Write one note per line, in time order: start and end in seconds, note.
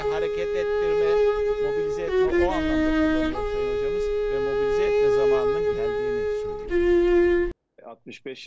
0.00 2.08 G#4
2.08 2.28 F#4
2.30 2.48 F4
2.48 3.32 D#4
3.33 6.66 G#4
6.69 7.52 F4